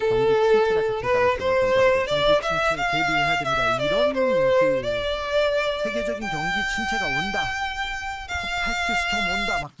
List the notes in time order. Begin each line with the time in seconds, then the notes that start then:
0.00 A4
1.02 B4
1.39 C5
2.07 D5
2.42 E5
2.76 F5
3.44 E5
3.79 D5
4.14 C5
4.82 D5
6.21 G5
8.28 F5